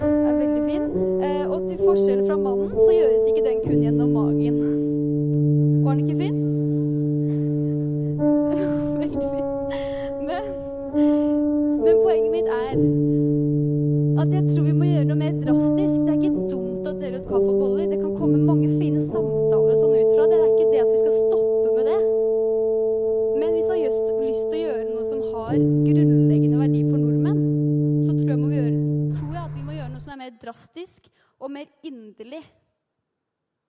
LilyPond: \new Staff \with { instrumentName = "tuba" } { \time 4/4 \tempo 4 = 66 d'4 fis4 g4 a4 | d1~ | d4 d'4 cis'2 | d'4 a4 d2~ |
d4 d'4 fis4 g4 | d4 a2.~ | a1 | d1 | }